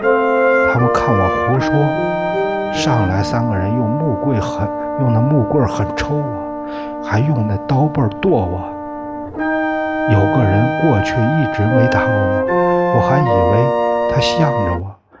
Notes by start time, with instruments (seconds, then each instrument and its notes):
0.00 tuba A3, trombone C4, horn C5, trumpet F5
0.77 tuba A#3, trombone F4, horn A#4, trumpet D5
1.54 tuba D#3, trombone D#4, trumpet G5
1.96 tuba F3
2.32 tuba G3
2.74 tuba D#3
3.10 tuba A#3, trombone D4, trumpet F5
9.35 trombone D#4, tuba D#4, trumpet G5
10.13 tuba D#3
10.92 tuba D#4
11.69 tuba C4, horn C5
12.46 tuba F3, trombone F4, trumpet A5
13.24 tuba A#3, horn D5, trumpet A#5